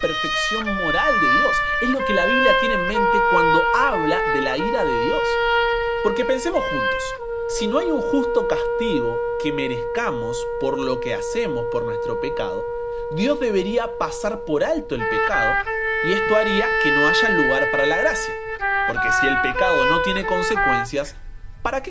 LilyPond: \new Staff \with { instrumentName = "oboe" } { \time 4/4 \tempo 4 = 92 dis''4 d''2 c''4~ | c''8 ais'4. a'4 ais'4~ | ais'2 c''4 ais'4~ | ais'1~ |
ais'1~ | ais'2. a'8 g'8 | a'1~ | a'8 g'8 fis'4 b'4 a'8 g'8 | }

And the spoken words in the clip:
perfección moral de Dios. Es lo que la Biblia tiene en mente cuando habla de la ira de Dios. Porque pensemos juntos, si no hay un justo castigo que merezcamos por lo que hacemos por nuestro pecado, Dios debería pasar por alto el pecado y esto haría que no haya lugar para la gracia. Porque si el pecado no tiene consecuencias, ¿para qué